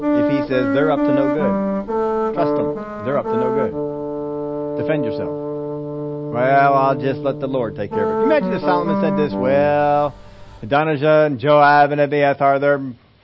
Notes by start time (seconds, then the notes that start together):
0.00 D4
0.50 C#4
0.94 D4
1.37 G3
1.87 A3
2.33 D3
2.74 G#3
3.23 A3
3.69 D3
7.90 A3
8.40 F#3
8.60 D3
8.83 G3
9.28 G2